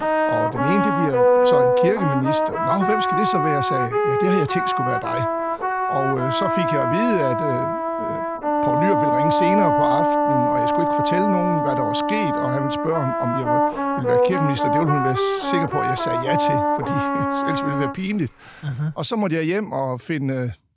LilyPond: \new Staff \with { instrumentName = "trombone" } { \time 4/4 \tempo 4 = 107 dis'4 cis'4 b4. cis'8 | dis'8 e'8 fis'2 gis'4 | fis'4 e'4 fis'4 e'4~ | e'2. d'4~ |
d'1~ | d'2. e'4 | d'8 cis'8 b8 cis'8 d'8 fis'8 g'8 cis'8 | fis'8 e'8 d'4 cis'2 | }